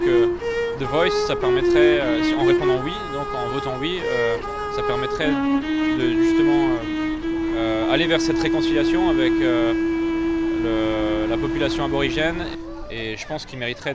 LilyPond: \new Staff \with { instrumentName = "viola" } { \time 4/4 \tempo 4 = 150 f'4 ais'4 gis'4. fis'8 | f'4 dis'4 f'8 fis'8 gis'4~ | gis'2 ais'4 gis'4~ | gis'4 cis'4 dis'4 e'4~ |
e'4 dis'4 e'2~ | e'1~ | e'1~ | e'1 | }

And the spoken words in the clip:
que The Voice, ça permettrait, en répondant oui, donc en votant oui, ça permettrait de justement euh, euh, aller vers cette réconciliation avec euh, la population aborigène et je pense qu'il mériterait